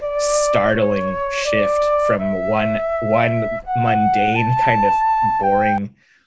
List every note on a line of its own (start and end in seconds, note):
0.00 0.72 D5
0.73 1.45 C#5
1.45 2.17 D5
2.18 3.62 E5
3.63 4.34 F#5
4.34 5.42 A5
5.42 5.78 G5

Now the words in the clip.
startling shift from one one mundane kind of boring